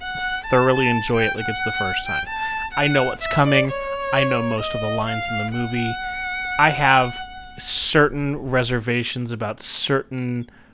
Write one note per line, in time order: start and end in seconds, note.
0.00 0.43 F#5
0.43 1.12 A5
1.13 1.36 G5
1.36 2.04 F#5
2.04 2.26 G5
2.26 2.70 A5
2.70 3.17 F#5
3.20 3.43 E5
3.44 3.67 D5
3.68 4.57 C#5
4.57 5.03 D#5
5.06 5.51 F5
5.51 7.81 F#5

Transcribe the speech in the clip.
thoroughly enjoy it like it's the first time. I know what's coming. I know most of the lines in the movie. I have certain reservations about certain